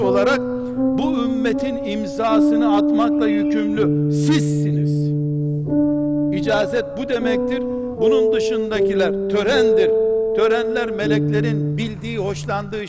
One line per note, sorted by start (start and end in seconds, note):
0.00 0.76 B3
0.76 1.52 C4
1.52 2.28 C#4
2.28 3.76 D4
3.76 5.65 D3
5.68 6.43 D4
6.43 7.19 C#4
7.21 7.97 B3
7.97 8.73 A3
8.73 9.49 G3
9.50 11.01 A3
11.01 11.77 D3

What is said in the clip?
olarak bu ümmetin imzasını atmakla yükümlü sizsiniz. İcazet bu demektir. Bunun dışındakiler törendir. Törenler meleklerin bildiği, hoşlandığı